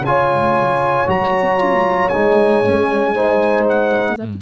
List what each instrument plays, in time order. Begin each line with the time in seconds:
0.00 tuba C#3, trombone F4, trumpet G#5
0.07 horn C#5
1.06 tuba F#3, trombone F#4, trumpet A#5
1.58 trombone F4
2.08 tuba G#3, trombone D#4, trumpet G#5
2.64 trombone C#4
3.14 trombone D#4, horn C5
3.69 trumpet F#5